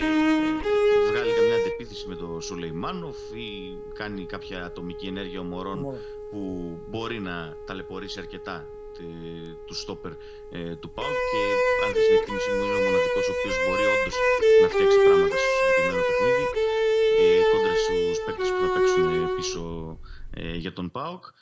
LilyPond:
\new Staff \with { instrumentName = "violin" } { \time 4/4 \tempo 4 = 98 dis'4 gis'4 ais'4 gis'4~ | gis'1~ | gis'1~ | gis'1~ |
gis'2 b'4. a'8 | b'2 c''4 b'8 a'8 | g'4 c''4 b'4 a'4~ | a'2 fis'2 | }